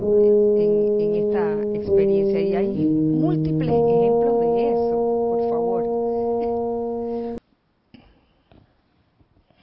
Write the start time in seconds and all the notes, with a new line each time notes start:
0.00 G#3
1.86 G3
2.74 D#3
3.68 A#3